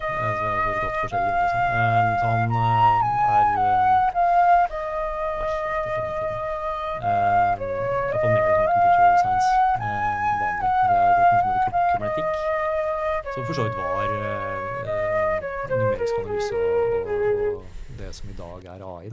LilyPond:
\new Staff \with { instrumentName = "flute" } { \time 4/4 \tempo 4 = 109 dis''2 f''2~ | f''8 ais''4 gis''4 fis''4 f''8~ | f''8 dis''2.~ dis''8~ | dis''8. f''4 cis''4 dis''4 f''16~ |
f''8. fis''4 gis''4. fis''8 f''16~ | f''8. fis''8 f''8 dis''2~ dis''16 | cis''2. dis''4 | cis''8 c''8 ais'8 gis'8 ais'4 gis'4 | }